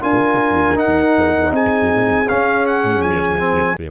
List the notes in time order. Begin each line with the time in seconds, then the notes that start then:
0.00 D4 F4 A#4 G#5
0.75 D#4 F#5
1.51 C4 G#4 G#5
2.28 C#4 F5
2.66 F#5
3.01 F3 G#5
3.38 C4